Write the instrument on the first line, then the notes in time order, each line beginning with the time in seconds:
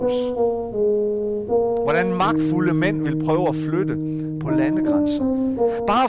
tuba
0.00 B3
0.36 A#3
0.72 G#3
1.48 A#3
2.20 D#3
4.46 D#4
4.85 D4
5.19 C4
5.57 A#3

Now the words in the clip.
os. Hvordan magtfulde mænd vil prøve at flytte på landegrænser. Bare